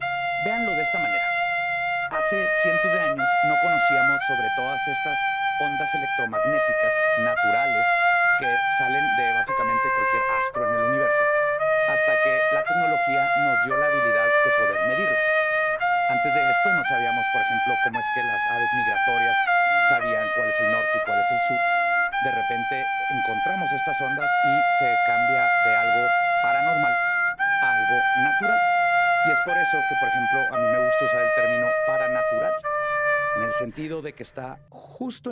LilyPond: \new Staff \with { instrumentName = "trumpet" } { \time 4/4 \tempo 4 = 57 f''2 dis''4 f''4 | g''2 dis''4 f''4 | g''4 c''4 d''4 dis''4 | f''4 d''4 dis''4 f''4 |
g''4 gis''4 g''8 f''8 dis''4 | f''4 g''2 f''4~ | f''2 g''4 f''4 | g''4 dis''2 d''4 | }